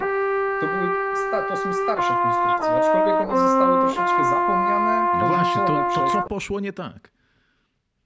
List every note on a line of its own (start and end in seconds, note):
0.00 1.96 G4
1.96 2.60 F4
2.60 3.26 D#4
3.30 3.95 C4
3.95 6.26 F4